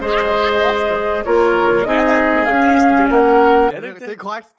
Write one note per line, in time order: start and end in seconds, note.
0.00 1.24 G#3
0.00 1.24 G#4
0.00 1.24 C5
0.00 1.24 D#5
1.24 1.85 A#3
1.24 1.84 F4
1.24 1.87 A#4
1.24 1.83 C#5
1.83 2.47 C4
1.83 2.46 D#4
1.83 3.10 G#4
1.83 2.45 D#5
2.45 3.10 C#4
2.45 3.71 C#4
2.45 3.06 F5
3.10 3.71 A#3
3.10 3.71 A#4
3.10 3.71 F#5